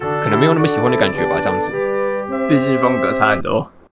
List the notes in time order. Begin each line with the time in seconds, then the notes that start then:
0.00 D3 D4 F#4 A4
0.29 E4 G4
0.56 D4 F#4 A4 D5
0.85 C4 E4
1.14 B3 D4 G4
1.44 A4
1.70 G3 G4 B4
2.27 C4 C5 E5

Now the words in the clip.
可能没有那么喜欢的感觉吧，这样子。毕竟风格差很多。